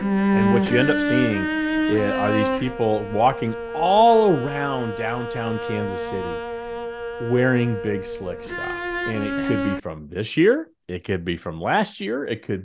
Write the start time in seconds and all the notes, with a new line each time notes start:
0.00 G3
0.69 D4
1.31 D#4
1.96 C4
2.62 A#3
8.49 F4
9.14 C#4